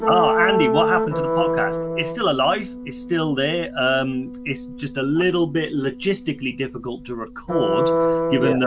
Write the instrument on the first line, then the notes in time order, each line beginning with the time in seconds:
bassoon
0.00 A3
1.10 E3
2.16 B3
7.47 E3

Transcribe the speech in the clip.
Oh, Andy, what happened to the podcast? It's still alive. It's still there. Um, it's just a little bit logistically difficult to record, given Yeah.